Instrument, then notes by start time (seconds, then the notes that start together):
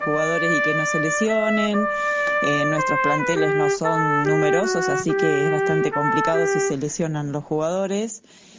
trumpet
0.00 D5
1.28 E5
1.72 D5
2.77 C5
3.18 B4
3.35 G4
3.83 A4
4.25 G4
4.62 F#4
5.08 G4
5.91 A4
6.33 G4